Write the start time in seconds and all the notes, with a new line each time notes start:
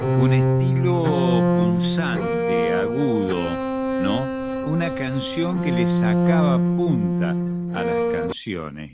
0.00 C3
1.06 F3
2.20 A#3
3.31 C4
5.53 F3
7.75 A#3